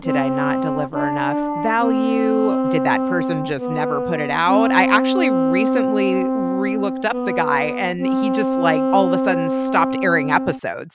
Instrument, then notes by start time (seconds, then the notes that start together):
saxophone
0.00 C4
0.89 D4
1.76 C4
3.55 B3
4.42 C4
7.06 B3
7.95 C4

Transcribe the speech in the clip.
Did I not deliver enough value? Did that person just never put it out? I actually recently re looked up the guy and he just like all of a sudden stopped airing episodes.